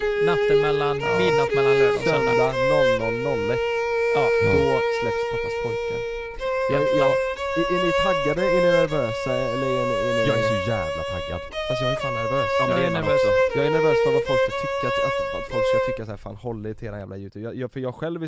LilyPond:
\new Staff \with { instrumentName = "violin" } { \time 4/4 \tempo 4 = 120 gis'2 ais'4 gis'4 | ais'4 c''4 ais'2~ | ais'1~ | ais'8. c''2 cis''4~ cis''16~ |
cis''8. c''4 cis''2~ cis''16~ | cis''2. dis''4 | cis''2 c''4 ais'4~ | ais'8 c''8 cis''2 c''4 | }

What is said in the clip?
Natten mellan, Ja. midnatt mellan lördag och söndag. Söndag 00.01 Ja. Då släpps pappas pojkar jag, jag, är, är ni taggade? Är ni nervösa? Eller är ni, är ni... Jag är så jävla taggad Fast jag är fan nervös Ja men Jag det är är man nervös. också Jag är nervös för vad folk ska tycka, att, att, att folk ska tycka så här, fan håll er till eran jävla youtube jag, jag, För jag själv är